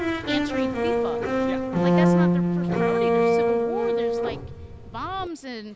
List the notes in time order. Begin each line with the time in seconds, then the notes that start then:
0.00 E4
0.26 D4
0.49 C4
0.73 A#3
1.25 C4
1.73 F3
2.75 A#3